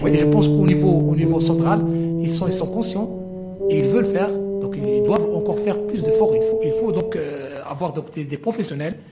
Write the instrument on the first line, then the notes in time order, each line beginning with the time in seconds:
tuba
0.00 D3
1.21 E3
2.42 F#3
3.58 G3
4.77 G#3
6.00 A3